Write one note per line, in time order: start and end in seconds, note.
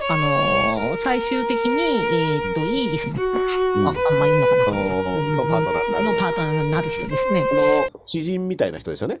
0.00 0.75 C#5
0.75 3.12 A#4
3.17 3.95 F#4
3.95 4.71 B4
4.71 7.08 A#4
7.10 7.88 C5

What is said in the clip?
あのー最終的に、えっと、イーリスの、うんあ、あんまいいのかな。ののパートナーになるのパートナーになる人ですねこ。の詩人みたいな人ですよね。